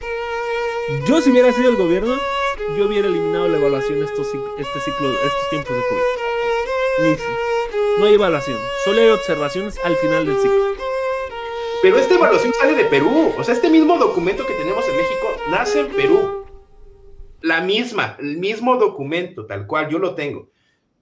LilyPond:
\new Staff \with { instrumentName = "violin" } { \time 4/4 \tempo 4 = 117 ais'2 b'2 | cis''4 gis'2.~ | gis'4 cis''2 b'4 | ais'4 c''4 ais'4 gis'4 |
cis''2. c''4 | g'4 c''4 ais'2~ | ais'1 | c''2 ais'8 gis'8 g'4 | }